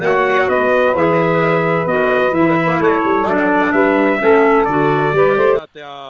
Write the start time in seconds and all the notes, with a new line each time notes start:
0.00 A#3 F#4 C#5 F#5
0.47 B3 B4 D#5
0.94 E3 G#4 E5
1.86 B3 F#4 D#5
2.31 E3 E4 E5
2.78 A3 A4 C#5
3.04 G3
3.25 F#3 D4 D5
3.72 G3 B4 E5
4.19 A3 C#4 A4
4.64 D3 F#4 D5
5.12 G3 G4 B4
5.36 A3 C5